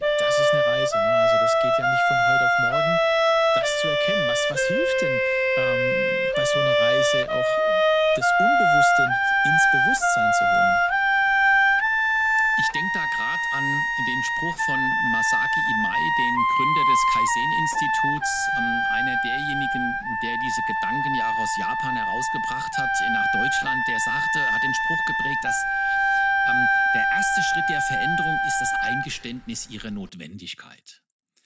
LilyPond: \new Staff \with { instrumentName = "clarinet" } { \time 4/4 \tempo 4 = 66 d''4 e''4 f''4 e''4 | d''4 c''2 d''4 | dis''4 f''4 g''4 f''4 | g''4 a''4 ais''2 |
a''4. ais''8 c'''4 ais''8 a''8 | g''2 a''2~ | a''4 g''4 a''2 | g''1 | }